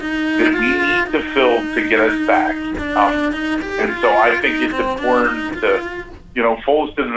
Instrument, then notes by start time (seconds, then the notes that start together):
cello
0.00 D#4
0.53 F4
1.06 D#4
2.78 D4
3.32 D#4
3.61 G4
3.87 F4
4.42 D#4
4.71 C4
4.97 D4
5.25 D#4
5.53 F4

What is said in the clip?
that we need to fill to get us back. Um, and so I think it's important to, you know, Foles did an